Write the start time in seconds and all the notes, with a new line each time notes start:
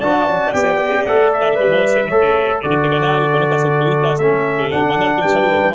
0.00 D4 F#4 D5 A5
0.26 C#4
0.52 B3 G4 G5
1.05 A3 A4 F#5
1.32 E5
1.55 G3 B4
2.07 A3 A4 C#5
2.61 D3 F#4 A4 D5
4.18 A3 C#4 E5
4.70 D4 F#5
5.21 G3 B4 G5